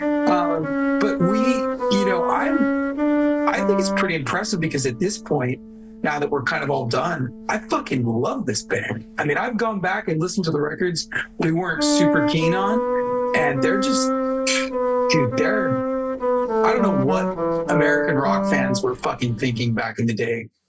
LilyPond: \new Staff \with { instrumentName = "bassoon" } { \time 4/4 \tempo 4 = 102 d'4 cis'4 c'4 b4 | cis'4 d'4 g4 a4~ | a1~ | a1~ |
a1 | d'4 b2 c'4~ | c'4 b4 c'4. b8 | a8 g8 fis8 e8 d4 g4 | }